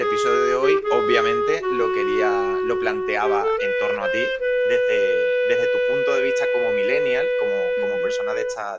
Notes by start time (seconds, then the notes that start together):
0.00 G#4
0.60 G4
0.81 G#4
1.59 F#4
3.21 G4
3.41 A4
3.58 B4
4.00 C5
4.39 B4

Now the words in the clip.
episodio de hoy, obviamente lo quería, lo planteaba en torno a ti, desde, desde tu punto de vista como millennial, como, como persona de esta,